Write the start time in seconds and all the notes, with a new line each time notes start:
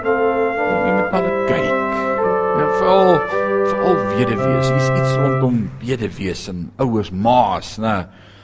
0.00 A3 C4 A4 F5
0.55 D4 B4
1.10 G3 E4 C5 E5
1.66 C4
2.17 A4 D5
2.23 F#3
3.29 G3 G4 B4
4.36 C3 C5 E5